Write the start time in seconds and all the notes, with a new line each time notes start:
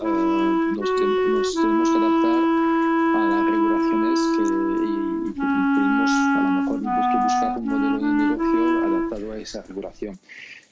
0.00 E4
0.78 F#4
1.52 E4
5.35 C#4
6.81 B3
7.63 C#4
7.98 D4
8.35 E4